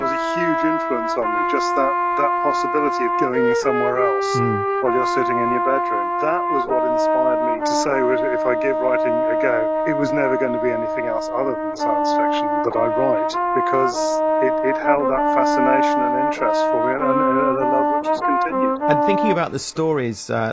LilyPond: \new Staff \with { instrumentName = "trombone" } { \time 4/4 \tempo 4 = 99 e'2 f'2~ | f'4. ais'8 gis'8 g'4. | f'2. dis'4~ | dis'8 d'8 dis'2.~ |
dis'2.~ dis'8 d'8~ | d'4 dis'4 f'4 dis'4~ | dis'8 d'16 c'16 d'2 dis'4 | c'4 d'8. dis'16 f'8 c'8 d'4 | }